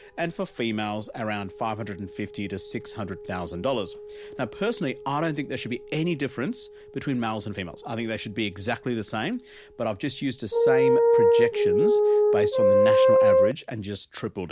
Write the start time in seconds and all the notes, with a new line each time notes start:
0.00 G#4
10.51 A#4
11.52 G#4
12.51 C5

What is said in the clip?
and for females, around $550,000 to $600,000. Now, personally, I don't think there should be any difference between males and females. I think they should be exactly the same, but I've just used the same projections based on the national average and just tripled